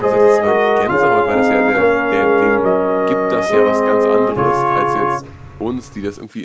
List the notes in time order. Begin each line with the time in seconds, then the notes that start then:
0.00 G#3 G#4 C5 D#5
0.45 F#4 A#4
0.86 C#4 F4 G#4 F5
1.29 C4 D#4
1.76 A#3 C#4 A#4
2.19 G#3
2.62 F#3 D#5
3.48 G#3 C4 G#4
4.35 C#3 F4 C#5